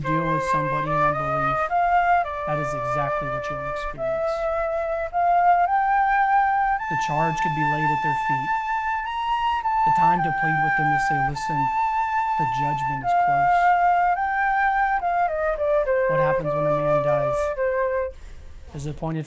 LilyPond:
\new Staff \with { instrumentName = "flute" } { \time 4/4 \tempo 4 = 106 c''4. d''8 dis''4 f''4 | d''2. e''4~ | e''4 f''4 g''2 | a''1 |
ais''4 a''4 g''2 | a''2. f''4~ | f''4 g''4. f''8 dis''8 d''8 | c''4 d''2 c''4 | }